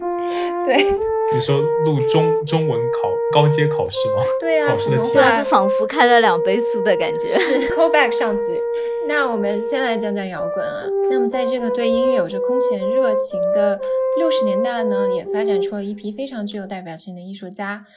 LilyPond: \new Staff \with { instrumentName = "horn" } { \time 4/4 \tempo 4 = 122 f'4. g'8 a'4 ais'4 | a'4 ais'2. | c''4 ais'2 c''4 | ais'1~ |
ais'1~ | ais'4 d''4 g'4 c''8 b'8 | c''4 b'4 c''4 d''4 | c''2 b'4 g'4 | }